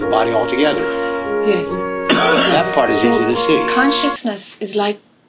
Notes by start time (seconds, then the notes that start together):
0.00 A#3 C#4 F4 A#4
1.24 G#3
1.65 F#3 A#4 C#5
2.07 F3
2.47 F#3 F#4 D#5
2.92 G#3
3.33 A#3 F4 C#5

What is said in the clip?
the body altogether. Yes. that part is so easy to see. consciousness is like